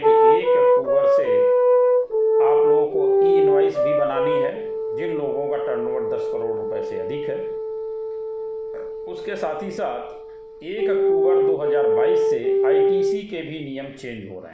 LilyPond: \new Staff \with { instrumentName = "horn" } { \time 4/4 \tempo 4 = 145 a'4 b'4 cis''4 b'4~ | b'4 a'2 g'4~ | g'4 d''4 b'4 a'4~ | a'1~ |
a'1~ | a'1~ | a'2 g'2 | a'2 g'2 | }